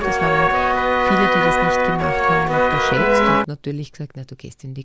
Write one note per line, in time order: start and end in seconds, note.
0.00 0.50 A#3
0.00 2.98 F#4
0.00 0.74 C#5
0.00 0.53 C#5
0.51 1.98 B3
0.51 1.98 D#5
0.75 1.98 B4
1.98 2.47 A#3
1.98 2.48 C#5
2.47 2.72 B3
2.47 3.44 B4
2.47 2.95 D#5
2.73 2.96 A#3
2.95 3.44 G#3
2.95 3.21 B3
2.95 3.44 E5
3.21 3.44 C#4